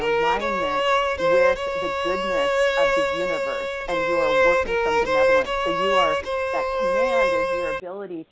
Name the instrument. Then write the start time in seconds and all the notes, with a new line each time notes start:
violin
0.00 A#4
0.40 C#5
1.18 C5
1.55 C#5
3.87 C5
4.66 A#4
5.05 C5
5.45 C#5
6.24 C5